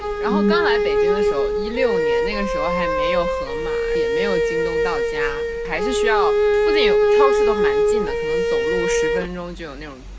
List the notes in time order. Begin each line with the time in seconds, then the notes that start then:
0.00 G#4
1.73 A#4
2.31 C5
3.46 A#4
5.76 G#4
8.07 A#4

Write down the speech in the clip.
然后刚来北京的时候，一六年那个时候还没有盒马，也没有京东到家，还是需要附近有超市都蛮近的，可能走路十分钟就有那种